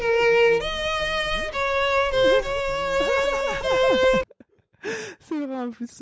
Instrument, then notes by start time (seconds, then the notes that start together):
violin
0.00 A#4
0.60 D#5
1.52 C#5
2.11 C5
2.42 C#5
3.62 C5